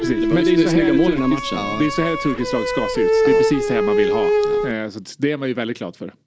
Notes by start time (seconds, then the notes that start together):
0.00 E4
1.17 C#5
2.39 B4
2.95 A4
3.51 G#4